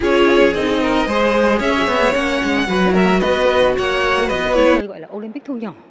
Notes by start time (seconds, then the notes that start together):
0.00 C#4 F4 G#4 C#5
0.53 C4 D#4 D#5
0.81 A#4
1.06 G#3 G#4 C5
1.58 C#4 C#5 E5
1.86 B3
2.12 A#3 C#4 F#5
2.42 G#3
2.67 F#3 F#4 B4
2.93 A#4 E5
3.19 B3 B4 D#5
3.77 A#3 C#5 F#5
4.26 B3 B4 D#5
4.53 E4 C#5